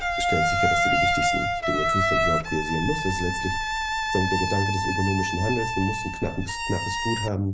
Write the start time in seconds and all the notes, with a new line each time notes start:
0.00 F5
1.62 E5
2.44 A5
6.47 A#5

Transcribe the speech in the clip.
stellt sicher, dass du die wichtigsten Dinge tust und überhaupt priorisieren musst. Das ist letztlich sagen, der Gedanke des ökonomischen Handels. Du musst ein knappes, knappes Gut haben.